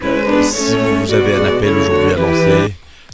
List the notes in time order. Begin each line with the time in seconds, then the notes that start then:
0.00 G#3 C#4 E4 B4
0.25 B3 D4
0.51 A3 C#5
0.58 A3 C#4
1.08 B2 F#3 F#4 D5
1.33 G#3
1.62 C#3 A3 E4 C#5
1.89 D3 F#4
2.14 E3 E4 G4 B4
2.44 D4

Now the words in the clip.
Si vous, vous avez un appel aujourd'hui à lancer,